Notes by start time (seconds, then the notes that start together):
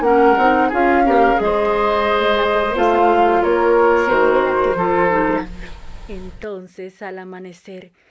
0.00 A#3 C#4 A#4 F#5
0.37 C4 D#4
0.68 C#4 F4 G#4 F5
1.05 G4 A#4
1.35 G#3 G#4 D#5
1.43 C5
2.75 A3 F4 F5
3.42 A#3 A#4 C#5
4.08 D#3 F#4 C5
4.75 F3 F4 A4
5.09 D#4